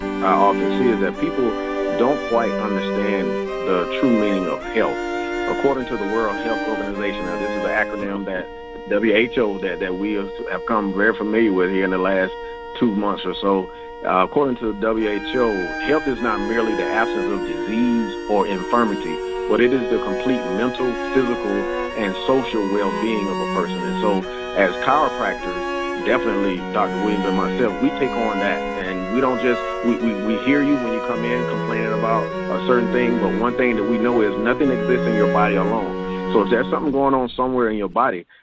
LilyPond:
<<
  \new Staff \with { instrumentName = "violin" } { \time 4/4 \tempo 4 = 52 g'4 d''2 dis''4 | f''4 g''4 gis''4 f''4~ | f''1~ | f''4 g''4 gis''4 ais''4~ |
ais''4 gis''2 ais''4~ | ais''4 gis''2 fis''4 | f''4 e''4 dis''4 cis''4~ | cis''4 b'4 cis''4 ais'4 | }
  \new Staff \with { instrumentName = "violin" } { \time 4/4 d'4 g'4 b'4 c''4 | ais'2 c''4 ais'4~ | ais'1~ | ais'2 b'4 ais'4~ |
ais'4 dis''4 cis''4. b'8 | cis''8 ais'8 dis''4 cis''8 b'8 ais'4 | b'4 cis''4 b'2 | ais'4 fis'4 gis'4 fis'4 | }
  \new Staff \with { instrumentName = "viola" } { \time 4/4 b4 d'4 g'2 | f'4 dis'8 d'8 dis'4 d'4~ | d'1~ | d'4 dis'4 f'2 |
fis'2 f'4 fis'4~ | fis'2 f'4 cis'4~ | cis'4 fis'2 gis'4 | fis'8 e'8 dis'4 cis'2 | }
  \new Staff \with { instrumentName = "cello" } { \time 4/4 g4 b4 g4 c'4 | d'4 dis'4 gis4 ais4~ | ais1~ | ais4 dis'4 d'2 |
dis'8 ais8 b4 cis'8 b8 ais8 gis8 | fis4 b4 cis'4 fis4 | gis4 ais4 b4 e4 | fis4 b,4 f4 fis4 | }
>>